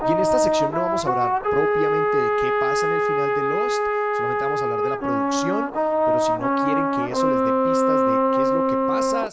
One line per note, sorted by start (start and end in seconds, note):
0.00 0.71 D#4
0.71 1.05 E4
1.05 1.41 F#4
1.44 5.00 G#4
5.00 5.72 C#4
5.74 6.39 D#4
6.39 7.10 C#4
7.12 9.26 C4